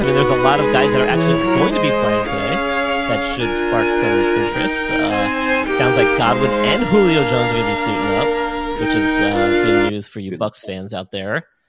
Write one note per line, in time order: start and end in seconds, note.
0.00 0.55 B3
0.00 1.13 D#4
0.00 0.53 F#4
0.00 1.13 B4
0.53 1.10 G#3
0.53 1.38 G#4
1.10 1.38 E3
1.10 1.69 E4
1.10 1.71 C#5
1.43 1.68 F#3
1.43 1.58 A#4
1.58 1.71 B4
1.68 2.25 G#3
1.68 3.39 G#4
1.68 2.26 C5
1.68 2.25 D#5
2.25 3.37 C#4
2.25 3.39 C#5
2.25 3.38 F5
3.37 4.50 D4
3.37 4.52 F4
3.37 5.09 A#4
3.37 4.51 G#5
4.52 6.78 D#4
4.52 5.08 D#4
4.52 5.08 G5
5.08 5.65 C4
5.08 5.66 C5
5.08 5.65 G#5
5.65 6.23 A#3
5.65 6.23 G4
5.65 6.20 G5
6.20 6.77 G#3
6.20 6.79 C5
6.20 8.74 F5
6.77 8.75 A#3
6.77 8.77 D4
6.77 9.89 A#4
8.78 9.33 D#4
8.78 9.34 D#4
8.78 9.35 G5
9.33 9.89 D4
9.33 9.89 F4
9.33 9.89 F5